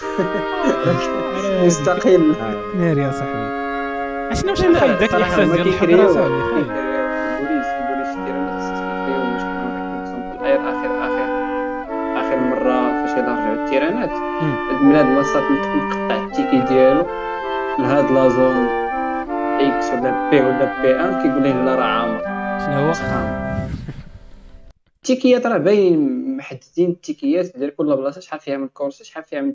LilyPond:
<<
  \new Staff \with { instrumentName = "flute" } { \time 4/4 \tempo 4 = 81 dis''1 | f''2 dis''2 | cis''4 dis''4 f''4 fis''4~ | fis''2. g''4 |
e''4 fis''4 a''2 | g''8 ais''4. g''4 a''4~ | a''4 g''4 f''4 g''8 f''8 | e''4 d''2 e''4 | }
  \new Staff \with { instrumentName = "oboe" } { \time 4/4 ais'4 c''2. | cis''2 c''2 | ais'4 gis'2 ais'4~ | ais'2 b'2 |
a'2. d''4~ | d''2 e''8 d''8 c''4 | d''2 a'4 g'4~ | g'4 a'4 g'2 | }
  \new Staff \with { instrumentName = "clarinet" } { \time 4/4 g'2 gis'2~ | gis'1 | f'4 dis'4 cis'2~ | cis'2 d'2 |
e'4 d'2 f'4 | g'2 ais'4 a'8 g'8 | f'4. e'8 f'4 d'4 | c'2 b4 g4 | }
  \new Staff \with { instrumentName = "bassoon" } { \time 4/4 dis'4 c'4 gis2 | cis'2 gis2 | ais4 c'4 cis'4 fis4~ | fis2 b2 |
cis'4 d'2. | ais8 a8 g4 c'4 f'8 e'8 | d'8 c'8 ais8 c'8 d'4 b4 | c'4 f4 g4 c4 | }
>>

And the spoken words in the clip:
آه،. مستقل. ناري يا صاحبي. أشنو لا، خايب داك الاحساس ديال الحضره كيكريو- صاحبي خايب. البوليس البوليس في التيرانات أساس كيكريو مشكل أنا نعطيك اكزومبل اير آخر آخر آخر مرة فاش يلاه رجعوا التيرانات. مم. البنادم صات مقطع التيكي ديالو. لهاد لا زون إكس ولا بي ولا بي ان كيقول ليه لا راه عامر. شنو هو؟ عامر. التيكيات راه باين محددين التيكيات ديال كل بلاصة شحال فيها من كورسي شحال فيها من